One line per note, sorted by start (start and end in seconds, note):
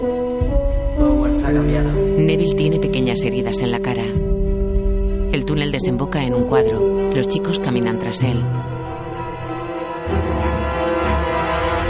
0.00 0.47 B3
0.47 0.96 C#4
0.96 1.44 D4
1.45 1.92 D3
1.92 5.79 G3
5.80 6.27 F#3
6.27 6.50 B3
6.50 6.74 A3
6.74 7.71 G3
7.71 8.19 F#3
8.19 8.68 B2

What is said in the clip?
Hogwarts ha cambiado. Neville tiene pequeñas heridas en la cara. El túnel desemboca en un cuadro. Los chicos caminan tras él.